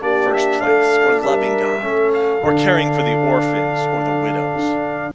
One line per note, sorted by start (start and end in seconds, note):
0.00 0.61 A#3
0.00 1.80 D4
0.00 0.61 G4
0.00 0.32 D5
0.33 0.60 E5
0.60 1.24 A3
0.60 1.21 A4
0.60 1.20 F5
1.21 1.83 G3
1.21 1.81 A#4
1.21 2.12 E5
1.81 2.43 A3
1.81 2.41 C#4
1.81 5.11 A4
2.13 5.11 F5
2.43 4.53 D3
2.43 5.11 D4
4.55 5.11 D4